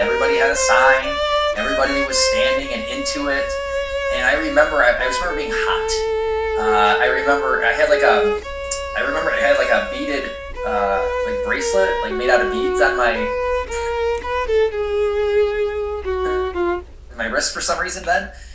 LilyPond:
\new Staff \with { instrumentName = "violin" } { \time 4/4 \tempo 4 = 114 ais'4 c''4 d''4 dis''8 cis''8 | c''4 cis''2.~ | cis''4. b'8 a'2~ | a'2. gis'4 |
cis''1 | b'2 ais'4 fis'4~ | fis'4 b'4 ais'4 b'8 a'8 | gis'2~ gis'8 fis'4 f'8 | }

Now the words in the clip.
Everybody had a sign. Everybody was standing and into it. And I remember, I, I just remember being hot. Uh, I remember I had like a, I remember I had like a beaded uh, like bracelet, like made out of beads on my my wrist for some reason then.